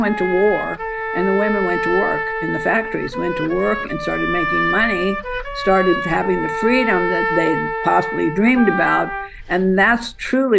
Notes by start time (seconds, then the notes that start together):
0.00 G#4
0.78 A4
3.12 B4
3.49 C#5
3.87 D5
5.23 B4
5.43 C#5
6.19 A4
8.54 G4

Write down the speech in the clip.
went to war and the women went to work in the factories, went to work and started making money, started having the freedom that they possibly dreamed about. And that's truly